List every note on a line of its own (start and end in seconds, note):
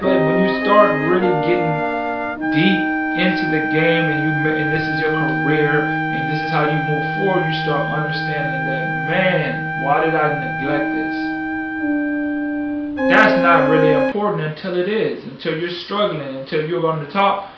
0.00 1.19 C4
0.00 0.60 D#4
0.00 0.59 G4
0.00 1.18 D#5
0.60 1.19 D#4
0.60 1.19 G#4
1.19 2.36 A#3
1.19 2.37 D4
1.19 12.95 A#4
1.19 2.38 F5
2.36 4.71 D#4
2.36 14.12 D#4
2.36 12.96 G5
4.74 10.62 D#3
10.62 11.79 D#4
11.80 12.97 D4
12.96 14.12 C4
12.96 14.12 C5
12.96 14.12 G#5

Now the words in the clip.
But when you start really getting deep into the game and you and this is your career and this is how you move forward, you start understanding that man, why did I neglect this? That's not really important until it is, until you're struggling, until you're on the top